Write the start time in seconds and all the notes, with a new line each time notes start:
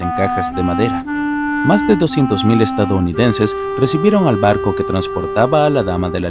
0.00 B3
0.51 C4
1.03 D4
2.06 C4
3.12 G4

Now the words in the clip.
en cajas de madera. Más de 200.000 estadounidenses recibieron al barco que transportaba a la Dama de la